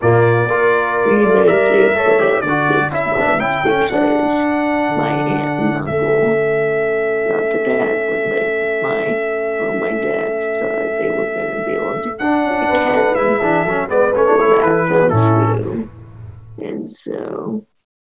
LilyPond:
<<
  \new Staff \with { instrumentName = "trumpet" } { \time 4/4 \tempo 4 = 123 d''2. e''4~ | e''4 d''4 e''4 g''4 | fis''1 | e''1~ |
e''1~ | e''1~ | e''4 fis''2 e''4~ | e''8 d''8 cis''4 b'4 a'4 | }
  \new Staff \with { instrumentName = "horn" } { \time 4/4 f'4 ais'4. d''4. | cis''4 a'2.~ | a'1~ | a'1~ |
a'1~ | a'1~ | a'2 b'4. gis'8 | a'8 b'4 a'4 gis'8 e'4 | }
  \new Staff \with { instrumentName = "trombone" } { \time 4/4 ais4 f'2 ais'4 | a'8 g'8 fis'4 e'8 d'8 e'8 cis'8 | d'1 | cis'1~ |
cis'1~ | cis'1~ | cis'4 d'2 e'8 d'8 | cis'8 b8 cis'16 d'16 e'4 b8 cis'4 | }
  \new Staff \with { instrumentName = "tuba" } { \time 4/4 ais,4 ais4. a8 g4 | a4 d4 cis'8 b8 cis'8 a8 | d'2 d2 | a1~ |
a1~ | a1~ | a4 d'8 cis'8 b8 a8 gis8 e8 | fis8 gis8 a4 e4 a,4 | }
>>